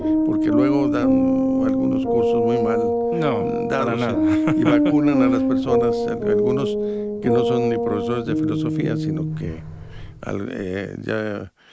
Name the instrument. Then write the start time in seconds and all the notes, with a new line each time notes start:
tuba
0.00 D#4
0.47 D4
1.00 C4
2.05 A#3
4.12 D#4
4.64 D4
5.12 C4
5.67 A#3
6.19 G#3
7.24 A#3
8.25 D#3